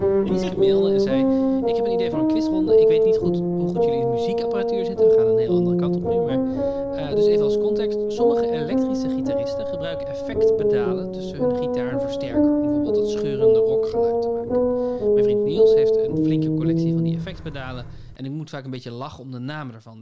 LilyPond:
\new Staff \with { instrumentName = "tuba" } { \time 4/4 \tempo 4 = 112 g8 fis8 g4 c'4 ais4 | dis'4 a4 f4 ais4~ | ais4~ ais16 a4 f4 ais8 c'16~ | c'16 cis'4 gis2 ais8.~ |
ais16 c'4 cis'2 a8 gis16~ | gis16 fis4 b4 cis'8. d'4 | gis4 a4 ais4 b4 | gis4 a4 dis4 e4 | }